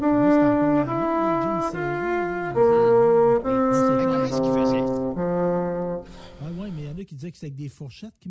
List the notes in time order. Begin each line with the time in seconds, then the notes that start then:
0.00 D4
0.86 E4
1.73 F4
2.54 A#3
3.42 C4
4.28 C3
5.15 F3